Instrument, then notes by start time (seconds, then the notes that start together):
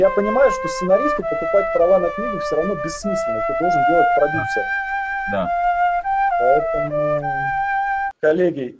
flute
0.02 C5
0.89 D5
1.21 E5
1.79 D5
3.02 E5
3.62 F5
4.18 G5
5.42 F5
6.03 G5
6.30 F5
6.58 E5
6.89 D5
7.21 G5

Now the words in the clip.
я понимаю, что сценаристу покупать права на книгу все равно бессмысленно. Это должен делать продюсер. Да. Поэтому Коллеги,